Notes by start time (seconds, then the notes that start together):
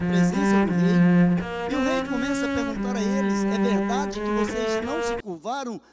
0.00 F3
0.33 G3
0.68 F3
1.40 A#3
1.71 C4
2.05 C#4
2.75 G3
4.13 G#3
4.50 A3
4.83 A#3